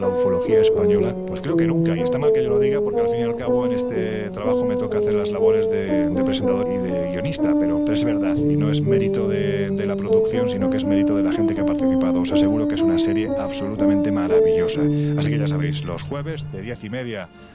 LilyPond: \new Staff \with { instrumentName = "tuba" } { \time 4/4 \tempo 4 = 122 b4 a8 gis8 fis4 e4 | b8 a8 gis4 ais4 b4 | fis4 b4 gis4 a4 | d'8 c'8 b4 cis'4 d'4~ |
d'4 d4 g2~ | g8 a8 b8 c'8 d'4 e'8 d'8 | c'4 d'4 e'4 cis'4 | d'4 a4 d2 | }